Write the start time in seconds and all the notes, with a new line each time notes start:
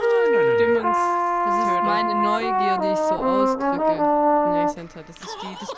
0.00 A#4
0.82 F4
2.40 F#4
2.78 D#4
3.20 C4
3.58 C#4
3.77 D#4
3.96 D4